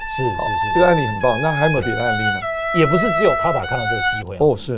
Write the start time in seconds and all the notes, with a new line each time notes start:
0.00 A5
1.20 G#5
1.82 F#5
2.41 E5
3.63 F#5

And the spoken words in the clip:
是是是，这个案例很棒。那还有没有别的案例呢？也不是只有 Tata 看到这个机会哦，是。